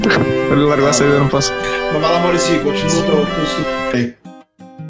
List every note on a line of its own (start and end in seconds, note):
0.00 0.63 C3
0.00 0.65 E4
0.00 0.65 G4
0.00 0.66 C5
0.65 1.31 C4
0.65 3.94 G4
0.65 1.31 C5
0.65 1.32 E5
1.31 1.98 B3
1.31 2.29 D5
1.31 1.99 G5
1.99 2.61 C4
1.99 2.65 E5
2.29 2.62 C5
2.61 3.27 G3
2.61 2.98 B4
2.61 3.28 D5
2.98 3.62 D5
3.28 3.94 C4
3.28 3.94 E5
3.62 3.94 C5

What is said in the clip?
Ele largou a saída, não posso. Mas vai lá, Maurício, continua teu, teu aí.